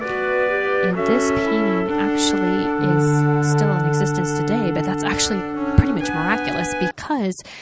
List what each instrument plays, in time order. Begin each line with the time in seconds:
0.00 double bass B3, clarinet F#4 B4, trumpet D5
0.48 clarinet G4
0.92 double bass C#4, clarinet F#4 A4, trumpet E5
1.43 clarinet E4
1.85 clarinet D4, double bass D4, trumpet F#5
2.78 double bass D3
5.10 double bass D4
5.54 double bass C#4
5.99 double bass B3, clarinet B4, trumpet G#5